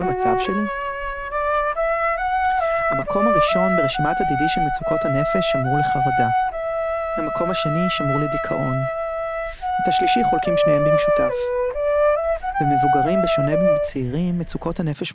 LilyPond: \new Staff \with { instrumentName = "flute" } { \time 4/4 \tempo 4 = 138 fis'4 cis''2 d''4 | e''4 fis''4 e''4 d''4 | e''4 fis''2 e''4~ | e''4 fis''2 e''4~ |
e''1~ | e''2 fis''2 | d''2 b'4 d''4 | e''8 fis''16 g''16 fis''4 e''4 d''4 | }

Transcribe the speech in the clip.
למצב שלי? המקום הראשון ברשימת הדידי של מצוקות הנפש שמור לחרדה. המקום השני שמור לדיכאון. את השלישי חולקים שניהם במשותף. במבוגרים, בשונה מבצעירים, מצוקות הנפש